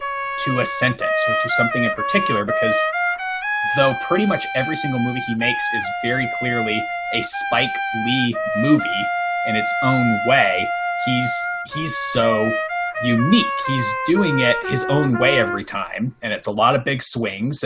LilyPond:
\new Staff \with { instrumentName = "trumpet" } { \time 4/4 \tempo 4 = 123 cis''2 dis''4 f''8 dis''8 | cis''4 dis''4 f''8 fis''8 gis''4 | g''2. gis''4 | f''2. g''4~ |
g''4 dis''4 f''2~ | f''1 | cis''4 dis''4 f''8 dis''8 cis''4 | c''4 ais'4 fis'4 f'4 | }